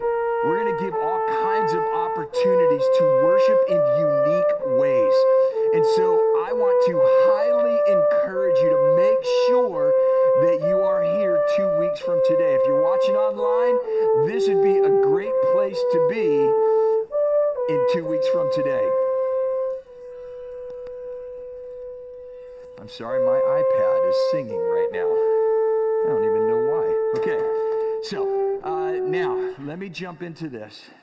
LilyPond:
\new Staff \with { instrumentName = "horn" } { \time 4/4 \tempo 4 = 65 ais'4 a'4. b'8 c''4 | d''4 c''4 a'4 b'8 c''8 | d''4 c''4 b'8 c''4 d''8~ | d''4 c''4. b'8 a'8 g'8~ |
g'8 c''8 b'8 a'4 d''8 b'8 c''8~ | c''4. b'2~ b'8~ | b'4 c''4. ais'8 a'4~ | a'2~ a'8 g'8 fis'4 | }